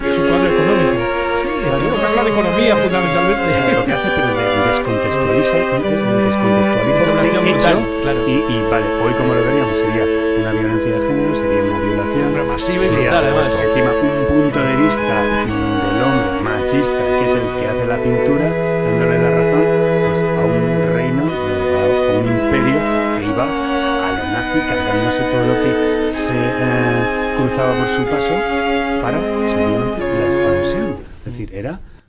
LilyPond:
<<
  \new Staff \with { instrumentName = "violin" } { \time 4/4 \tempo 4 = 62 cis''2 dis''4 f''4 | g''8 f''8 dis''4 d''2 | cis''2. b'4~ | b'4 cis''2 e''8 gis''8 |
fis''4 dis''4. e''4.~ | e''2 dis''4 e''4 | fis''2. gis''4~ | gis''8 fis''8 f''4 dis''4 cis''4 | }
  \new Staff \with { instrumentName = "violin" } { \time 4/4 gis'4 ais'8 cis''4 c''8 cis''8 c''8 | d''4 c''4 b'2 | a'2. b'4~ | b'4 a'2 b'4 |
cis''4 b'2.~ | b'1 | cis''4 b'4~ b'16 a'8. gis'4~ | gis'1 | }
  \new Staff \with { instrumentName = "viola" } { \time 4/4 f'2 gis'2 | g'2. e'4~ | e'1~ | e'2.~ e'8 dis'8 |
cis'4 fis'4. a'8 gis'4~ | gis'2 fis'4 e'8 dis'8 | cis'4 dis'2.~ | dis'4 cis'4 c'4 f'4 | }
  \new Staff \with { instrumentName = "cello" } { \time 4/4 cis'8 c'8 ais4 gis4 cis'4 | b4 c'4 g4 gis4 | a2. gis4~ | gis4 a2 gis4 |
ais4 b4 b,4 e4~ | e2 b4 gis4 | ais4 b2 c'4~ | c'4 cis'4 gis4 cis4 | }
>>